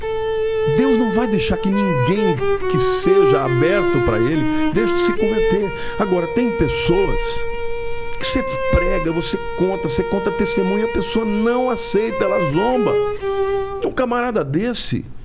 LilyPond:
\new Staff \with { instrumentName = "violin" } { \time 4/4 \tempo 4 = 139 a'1 | b'4 a'8 g'8 fis'4 g'4 | f'2 dis'4 f'4 | a'4 ais'2.~ |
ais'2. c''4~ | c''4 ais'2.~ | ais'1 | c''4 ais'8 gis'4 g'4. | }